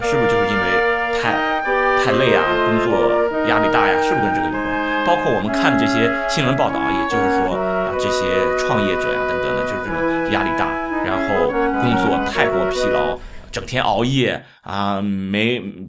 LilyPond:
<<
  \new Staff \with { instrumentName = "flute" } { \time 4/4 \tempo 4 = 146 f''2. g''4~ | g''4 dis''2 d''4 | dis''4 g''2 gis''4~ | gis''4~ gis''16 e''2~ e''8.~ |
e''16 gis''4 fis''4 e''4 dis''8.~ | dis''1 | gis''2. e''4 | fis''2 e''4 dis''4 | }
  \new Staff \with { instrumentName = "oboe" } { \time 4/4 d''2. dis''4 | d''4 c''2 ais'4~ | ais'2. c''4~ | c''4~ c''16 gis'2~ gis'8.~ |
gis'16 cis''2 ais'4 b'8.~ | b'1~ | b'2. gis'4 | cis''8 b'8 ais'8 b'8 cis''8 ais'8 b'4 | }
  \new Staff \with { instrumentName = "clarinet" } { \time 4/4 ais'1 | g'2 f'2 | dis'1~ | dis'4~ dis'16 cis'2~ cis'8.~ |
cis'16 e'4 cis'4 fis'4.~ fis'16~ | fis'1 | e'2.~ e'8 gis'8 | cis'2 fis'2 | }
  \new Staff \with { instrumentName = "bassoon" } { \time 4/4 ais2. dis'4 | b4 c'8 ais8 a4 ais4 | dis2. gis4~ | gis4~ gis16 cis'2~ cis'8.~ |
cis'4~ cis'16 ais4 fis4 b8.~ | b2. b,4 | e4 e'4. dis'8 cis'8 b8 | ais8 gis8 fis8 gis8 ais8 fis8 b4 | }
>>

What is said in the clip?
是不是就是因为太太累啊，工作压力大呀？是不是跟这个有关？包括我们看的这些新闻报道，也就是说啊，这些创业者呀等等的，就是这种压力大，然后。工作太过疲劳，整天熬夜啊，没